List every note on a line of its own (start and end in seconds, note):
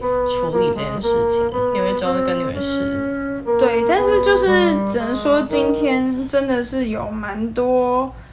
0.00 0.51 B3
0.51 0.75 A#3
0.75 1.00 G#3
1.02 1.51 A#3
1.51 2.02 B3
2.02 2.53 C4
2.53 3.42 C#4
3.45 3.95 A#3
3.95 4.45 B3
4.45 4.97 G3
4.97 5.48 G#3
5.48 5.99 D#3